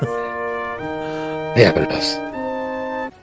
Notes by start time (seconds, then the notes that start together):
0.00 A#3 F4 A#4 D5
0.78 D#3 D#4 G5
1.55 D#4
1.93 D4
2.33 C4 C5 A5